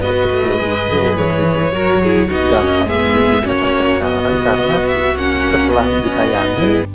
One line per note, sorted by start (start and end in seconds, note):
0.00 0.29 B3
0.00 0.58 F#4
0.00 1.72 B4
0.00 1.15 D#5
0.30 0.58 A3
0.58 0.87 G#3
0.58 1.72 G#4
0.91 1.17 F#3
1.16 1.72 E3
1.16 2.30 C#5
1.72 2.30 F#3
1.72 2.00 F#4
1.72 2.01 A#4
2.02 2.29 E4
2.02 2.28 G#4
2.28 2.55 B3
2.28 2.57 D#4
2.28 2.85 F#4
2.28 2.89 D#5
2.55 2.84 A#3
2.55 2.87 C#4
2.85 3.42 G#3
2.85 3.42 B3
2.85 3.43 G#4
2.85 3.46 E5
3.42 4.02 A#3
3.42 4.00 C#4
3.42 6.57 F#4
3.42 4.03 C#5
4.00 5.14 B3
4.00 5.15 B3
4.00 4.88 D#5
4.88 5.17 E5
5.15 5.72 A#3
5.15 5.73 C#4
5.15 5.69 F#5
5.69 6.02 B3
5.69 6.85 B3
5.69 6.84 D#5
6.02 6.31 C#4
6.32 6.56 D#4
6.56 6.85 E4
6.56 6.85 G#4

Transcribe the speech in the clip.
kecil itu lebih gampang diingat sampai sekarang karena setelah ditayangin